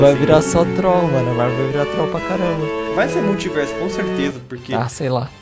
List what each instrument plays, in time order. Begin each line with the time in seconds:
0.00 cello A3, clarinet C#4, violin E4 A4
0.24 cello G#3
0.43 cello F#3, violin F#4
0.66 violin A4
0.85 cello E3, clarinet E4, violin B4
1.12 violin G#4
1.28 cello A3, violin A4 C#5
1.71 cello G#3, clarinet F#4, violin D5
1.94 cello F#3
2.14 cello G#3, clarinet E4, violin B4 E5
2.37 violin D5
2.59 cello A3, violin A4 C#5
3.00 cello E3, violin G#4 B4
3.44 cello A3, violin A4 C#5
3.87 cello F#3, clarinet F#4, violin D#5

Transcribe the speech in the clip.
Vai assim, virar só troll, mano. A Marvel vai virar troll pra caramba. Vai ser multiverso, com certeza, porque Ah, sei lá.